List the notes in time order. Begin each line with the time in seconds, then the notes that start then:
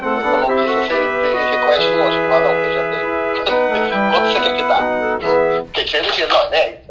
0.00 A3 C4 A4 F#5
0.22 B3 D4
0.46 C4 E4 G4 E5
0.66 F#4 A4
0.88 B3 G4 B4
1.32 F#4 D#5
1.74 E3 G#4 E5
3.01 E4
3.47 B3 D#4 F#5
3.68 A3
3.89 G3 E4 G5
4.14 A3
4.32 B3 F#5
4.76 B2 D#4
4.99 A4
5.20 E3 B3 G#4 E5